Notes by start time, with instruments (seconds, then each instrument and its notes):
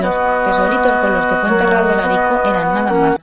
0.00 clarinet B3, bassoon B3, oboe F#4, flute D#5
1.43 clarinet F#3, bassoon A#3, flute C#5
1.73 flute D#5
2.01 bassoon B3, clarinet B3
2.60 flute F#5
2.88 bassoon A#3, clarinet C#4